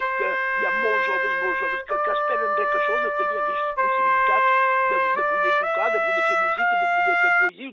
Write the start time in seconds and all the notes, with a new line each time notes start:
0.00 C5
1.89 D5
3.77 C5
5.16 D5
5.62 E5
6.57 F5